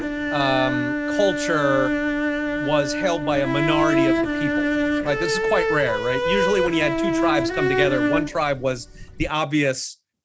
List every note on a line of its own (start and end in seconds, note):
0.00 3.43 D4
3.43 4.24 E4
4.24 5.05 D4
5.06 5.87 A4
5.87 6.68 B4
6.69 7.49 E4
7.49 7.86 F#4
7.86 8.27 D4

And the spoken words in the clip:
um, culture was held by a minority of the people. Right. This is quite rare. Right. Usually, when you had two tribes come together, one tribe was the obvious,